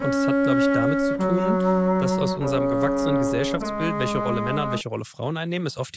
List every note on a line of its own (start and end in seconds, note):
0.00 1.18 C#4
1.18 2.38 F#3
2.40 3.59 C#3
3.59 4.79 G#3